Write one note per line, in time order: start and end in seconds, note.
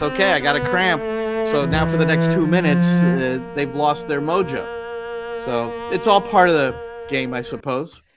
0.00 0.38 C4
0.40 0.80 B3
0.80 1.60 A3
1.61 2.41 E3
2.42 3.20 F3
3.20 7.60 A#3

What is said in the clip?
Okay, I got a cramp, so now for the next two minutes, uh, they've lost their mojo. So it's all part of the game, I suppose.